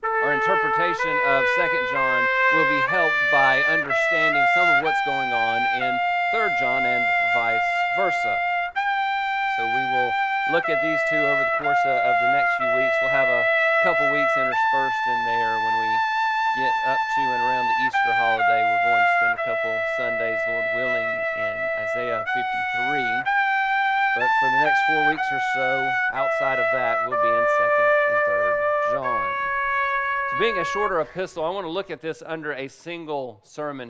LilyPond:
\new Staff \with { instrumentName = "trumpet" } { \time 4/4 \tempo 4 = 62 a'4 b'4 c''4 d''4 | e''8 f''8 g''4 f''2~ | f''4 g''2 e''4 | f''4 e''2 a''4~ |
a''2~ a''8 g''8 f''4 | e''2. fis''4 | g''4 a''8 g''8 fis''4 e''4 | d''2 cis''2 | }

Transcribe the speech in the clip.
Our interpretation of 2nd John will be helped by understanding some of what's going on in 3rd John and vice versa. So we will look at these two over the course of the next few weeks. We'll have a couple weeks interspersed in there when we get up to and around the Easter holiday, we're going to spend a couple Sundays, Lord willing, in Isaiah 53. But for the next four weeks or so, outside of that, we'll be in 2nd and 3rd John. So, being a shorter epistle, I want to look at this under a single sermon